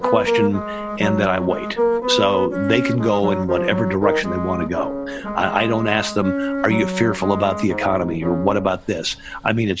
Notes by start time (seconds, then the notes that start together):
0.00 B3
0.25 A#3
0.52 G#3
0.99 F#3
1.47 G#3
1.76 A#3
2.00 B3
2.49 C#4
2.97 G#3
3.21 F#3
3.47 F3
3.71 F#3
4.00 D#3
4.22 G#3
4.69 C#3
5.23 G#3
6.19 C#4
6.68 F#3
7.20 G#3
7.66 G#2
8.20 C#3